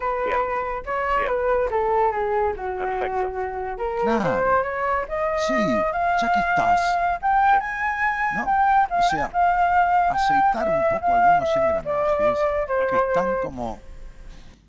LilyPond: \new Staff \with { instrumentName = "flute" } { \time 4/4 \tempo 4 = 142 b'2 cis''4 b'4 | a'4 gis'4 fis'2~ | fis'4 ais'4 c''4 cis''4 | dis''2 f''2~ |
f''4 g''4 gis''2 | g''4 f''8 g''16 gis''16 f''2 | g''4 e''4 f''4 e''4 | d''2 c''2 | }